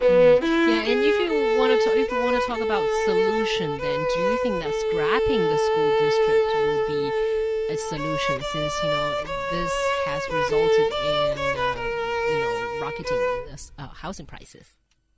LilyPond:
\new Staff \with { instrumentName = "violin" } { \time 4/4 \tempo 4 = 143 b4 e'4 gis'4 a'4~ | a'4 b'4 a'2~ | a'4 b'2 a'4~ | a'1~ |
a'2. cis''4 | d''2 cis''2~ | cis''8 b'8 a'4 d''4 cis''8 b'8 | ais'2. b'4 | }